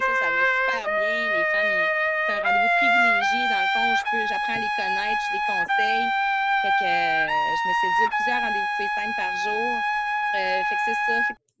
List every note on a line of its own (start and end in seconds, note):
0.00 0.81 C5
0.84 2.43 D#5
2.43 3.21 F5
3.21 4.02 G5
4.04 5.66 G#5
5.68 7.28 G5
7.28 8.09 A#5
8.10 11.35 G#5